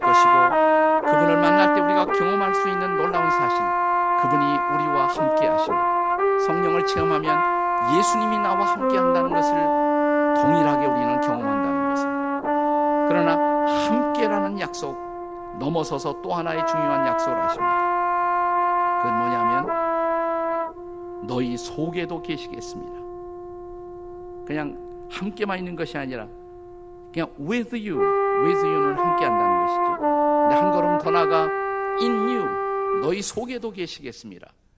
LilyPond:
\new Staff \with { instrumentName = "trombone" } { \time 4/4 \tempo 4 = 58 f'8 dis'8 d'4 g'4 f'4~ | f'4 dis'8 f'8 g'4 f'4~ | f'8 c'8 d'2 cis'4 | d'2 f'2 |
e'4 f'2 e'4 | f'1~ | f'2. g'4 | f'4 d'4 g'2 | }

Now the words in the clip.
것이고 그분을 만날 때 우리가 경험할 수 있는 놀라운 사실, 그분이 우리와 함께 하심을 성령을 체험하면 예수님이 나와 함께 한다는 것을 동일하게 우리는 경험한다는 것이에요. 그러나 함께라는 약속 넘어서서 또 하나의 중요한 약속을 하십니다. 그건 뭐냐면 너희 속에도 계시겠습니다. 그냥 함께만 있는 것이 아니라 그냥 with you, with you는 함께 한다는 것이죠. 근데 한 걸음 더 나가 in you 너희 속에도 계시겠습니다.